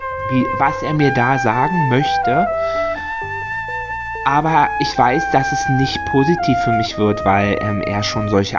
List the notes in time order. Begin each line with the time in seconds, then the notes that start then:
0.00 C5
0.98 G5
1.48 A5
1.99 G5
2.23 F5
2.46 E5
2.94 A5
4.43 G#5
4.94 G5
5.92 G#5
6.38 F5
6.89 D#5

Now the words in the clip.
wie, was er mir da sagen möchte. Aber ich weiß, dass es nicht positiv für mich wird, weil ähm, er schon solche